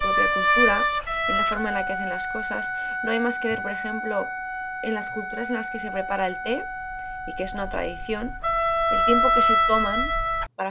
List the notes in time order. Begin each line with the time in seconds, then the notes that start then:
0.00 D5
1.06 E5
1.55 F#5
8.42 E5